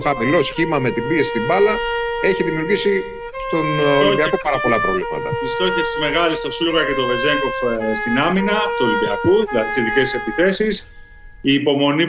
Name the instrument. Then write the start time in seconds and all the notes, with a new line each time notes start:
oboe
0.00 C5
0.54 A#4
3.33 C5
4.46 D5
5.00 A#4
6.69 C5
7.79 G#4
8.37 A#4
9.46 G#4